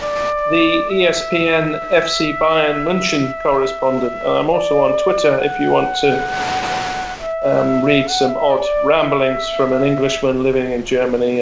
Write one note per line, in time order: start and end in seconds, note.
0.00 0.88 D5
0.88 4.47 E5
4.50 5.38 D5
5.38 7.17 F#5
7.18 8.07 E5
8.07 8.27 F#5
8.27 8.50 E5
8.50 8.94 D5
8.94 10.28 E5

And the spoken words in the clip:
the ESPN FC Bayern München correspondent, and I'm also on Twitter if you want to um, read some odd ramblings from an Englishman living in Germany.